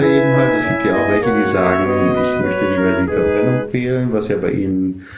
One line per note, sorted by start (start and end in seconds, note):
0.00 0.31 E4
0.00 0.61 B4
0.00 0.92 E5
0.00 1.23 G#5
0.32 0.61 D#4
0.61 0.91 C#4
0.61 1.22 E4
0.92 1.20 B3
0.92 1.22 D#5
1.20 1.81 A#3
1.20 2.76 F#4
1.20 2.14 C#5
1.20 1.54 F#5
1.56 1.86 E5
1.85 2.46 B3
1.85 2.43 D#5
2.15 2.76 B4
2.43 3.07 F#3
2.43 3.04 C#5
2.76 3.07 E4
2.76 3.06 A#4
3.06 3.70 G#3
3.06 3.68 D#4
3.06 3.68 G#4
3.06 3.69 B4